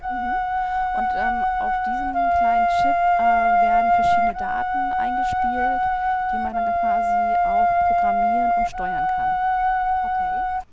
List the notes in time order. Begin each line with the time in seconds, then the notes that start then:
0.00 F#5
2.13 F5
4.32 F#5
6.52 F5
8.71 F#5